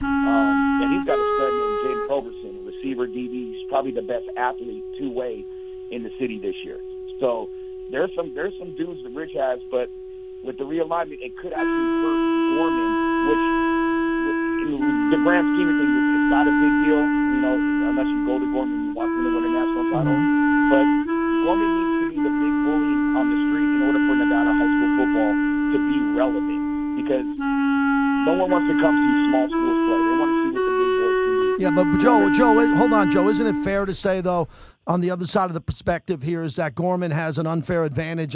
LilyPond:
\new Staff \with { instrumentName = "clarinet" } { \time 4/4 \tempo 4 = 57 cis'4 gis'4 fis'2~ | fis'1~ | fis'2. e'4~ | e'2 d'2~ |
d'2 e'4 d'4 | e'4 d'2.~ | d'2 cis'4 d'4 | e'4 fis'4 d'2 | }